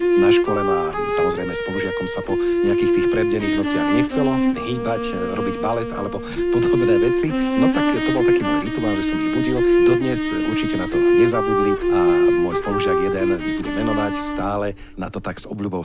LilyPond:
\new Staff \with { instrumentName = "viola" } { \time 4/4 \tempo 4 = 132 f'4 g'4 gis'4 ais'4~ | ais'4 f'2~ f'8 dis'8 | d'4 c'4 ais2~ | ais2 f'2 |
c'4 d'8 dis'8 f'8 d'8 dis'4~ | dis'4 f'4 dis'2 | f'4 g'4 f'4. g'16 gis'16 | g'4 f'8 dis'8 d'2 | }